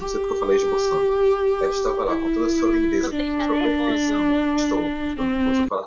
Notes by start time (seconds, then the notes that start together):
0.00 G4
2.07 E4
3.11 D4
5.17 C4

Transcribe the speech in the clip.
Não sei porque eu falei esboçando. Ela estava lá com toda a sua lindeza, Você está nervoso. Perfeição. Estou, estou nervoso. Falar